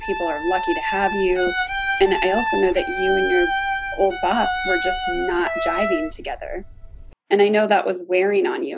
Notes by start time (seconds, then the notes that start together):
0.00 A5
1.35 F#5
1.68 G5
2.04 A5
2.74 G5
4.09 F#5
5.43 E5